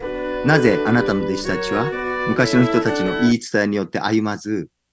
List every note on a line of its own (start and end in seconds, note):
0.00 0.48 B3
0.00 1.44 D4
0.00 0.95 F#4
0.00 1.44 B4
0.50 0.95 A3
0.95 1.43 G3
0.95 1.43 B4
1.44 1.91 F#3
1.44 2.39 F#4
1.44 1.93 A#4
1.44 1.91 C#5
1.91 2.37 B3
1.91 2.35 B4
1.91 2.37 D5
2.35 2.85 C#4
2.35 2.84 E4
2.35 3.30 A4
2.35 2.85 E5
2.84 3.08 D4
2.84 3.32 D4
2.84 3.32 F#5
3.09 3.32 E4